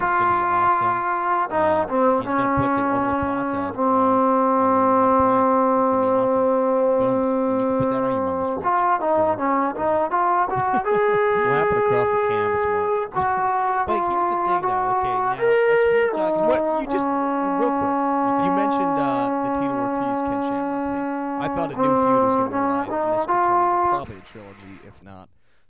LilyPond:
\new Staff \with { instrumentName = "trombone" } { \time 4/4 \tempo 4 = 80 f'2 dis'8 c'8 cis'4~ | cis'4 c'2.~ | c'2.~ c'8 f'8 | dis'8 cis'8 dis'8 f'8 fis'8 gis'4.~ |
gis'4. fis'4 f'4 fis'8~ | fis'8 ais'4 dis'4 cis'4.~ | cis'1~ | cis'4 c'4 cis'8 dis'8 f'4 | }